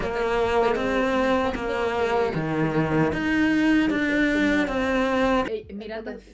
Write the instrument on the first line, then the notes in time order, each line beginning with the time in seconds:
cello
0.00 A#3
0.75 C4
1.54 A#3
2.34 D#3
3.12 D#4
3.90 D4
4.67 C4